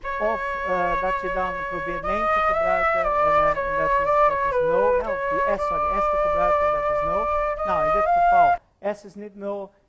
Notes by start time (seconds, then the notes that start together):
0.03 C#5
2.03 D#5
2.53 E5
3.03 D5
3.54 C#5
4.05 D5
4.29 C#5
4.51 B4
5.06 C#5
5.57 D5
7.57 D#5
8.06 F5